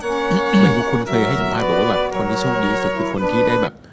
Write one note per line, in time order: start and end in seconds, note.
0.00 1.06 A#3
0.00 1.06 C#4
0.00 1.05 C#5
0.00 1.05 F#5
1.05 1.59 F#3
1.05 2.90 F#4
1.05 1.57 A#4
1.05 1.57 E5
1.57 2.11 B3
1.57 2.09 B4
1.57 2.10 D5
2.11 3.17 F#3
2.11 3.16 A#4
2.11 3.16 C#5
2.91 3.17 E4
3.16 3.67 B3
3.16 3.67 D4
3.16 3.67 B4